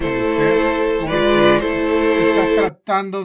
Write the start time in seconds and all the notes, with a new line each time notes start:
0.00 A3 E4 A4 C5
1.06 G#3 F4 B4 D5
1.59 A3 E4 A4 C5